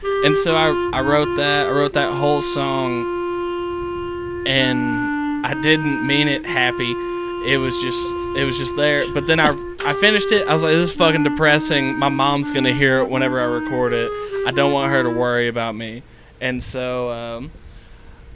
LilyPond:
\new Staff \with { instrumentName = "clarinet" } { \time 4/4 \tempo 4 = 126 g'4 f'4 dis'8 f'8 g'4 | f'1~ | f'4. d'2 dis'8~ | dis'4. f'2~ f'8~ |
f'1~ | f'8 g'2~ g'8 d'4 | dis'2 d'4 c'8 d'8 | dis'4 gis'4 g'8 f'8 e'4 | }